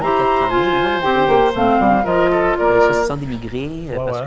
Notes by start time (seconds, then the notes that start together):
0.00 E4 G4 C5 A#5
0.49 F4 G#5
1.01 C4 G4 G5
1.27 A#3
1.54 A3 C4 F5
1.79 G3
2.03 F3 F4 A#4 D#5
2.31 A4
2.57 A#3 A#4 D5